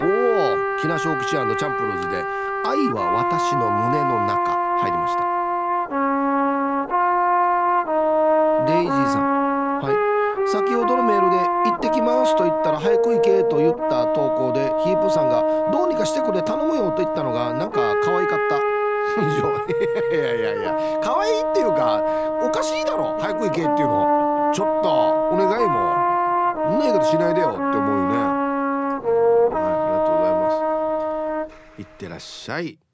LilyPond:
\new Staff \with { instrumentName = "trombone" } { \time 4/4 \tempo 4 = 61 g'2. f'4~ | f'2 cis'4 f'4 | dis'4 cis'4 gis'8 g'8 f'4 | dis'4 ais4 dis'2~ |
dis'2 gis'2 | ais'4 dis'2. | d'4 dis'4 f'4 dis'4 | cis'4. ais8 dis'2 | }